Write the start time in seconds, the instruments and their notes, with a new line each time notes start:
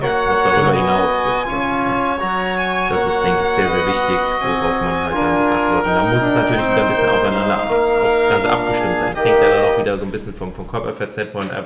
0.00 bassoon A#3, trombone F#4, oboe C#5, violin F#5
0.72 bassoon B3, oboe D#5, violin G#5
1.45 bassoon C#4, trombone F4, oboe C#5
2.19 bassoon F#3, trombone F#4, violin A#5
2.57 violin G#5
2.92 bassoon A#3, violin F#5
3.63 bassoon B3, oboe D#5
4.40 bassoon C4, violin G#5
5.10 bassoon D4, trombone F4, oboe A#4
5.83 bassoon D#4, trombone D#4, violin G5
6.20 bassoon D4
6.56 bassoon C4, oboe C5
6.95 bassoon A#3
7.31 bassoon G#3, violin F5
7.68 bassoon A#3, oboe A#4
8.40 bassoon A#2, trombone D4
8.78 oboe G#4
9.14 bassoon D#3, trombone A#3, oboe G4, violin D#5